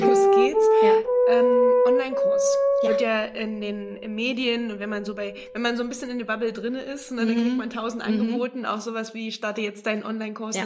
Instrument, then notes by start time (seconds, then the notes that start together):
horn
0.00 G4
0.52 A4
1.04 B4
2.09 C#5
3.11 B4